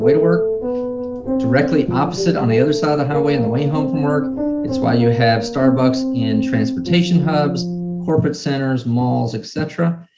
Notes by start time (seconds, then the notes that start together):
0.00 A3
0.61 B3
1.26 C4
1.87 F3
2.16 G3
2.47 A3
3.11 A#3
3.73 C4
4.36 D4
4.68 C4
4.99 A#3
5.61 C4
6.85 F3